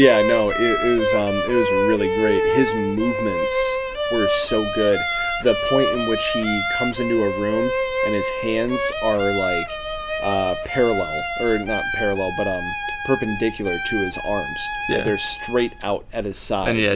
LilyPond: \new Staff \with { instrumentName = "violin" } { \time 4/4 \tempo 4 = 121 c''4 e''4 c''8 d''8 b'4 | a'2 c''2 | d''4 dis''4 f''4 d''4 | dis''4 f''4 c''2~ |
c''4. cis''8 dis''8 f''4 dis''8~ | dis''4. f''2 g''8~ | g''8 gis''2. g''8~ | g''8 gis''2.~ gis''8 | }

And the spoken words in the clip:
yeah, no, it, it was um, it was really great. His movements were so good. The point in which he comes into a room and his hands are like uh, parallel, or not parallel, but um, perpendicular to his arms. Yeah. they're straight out at his sides. And yeah,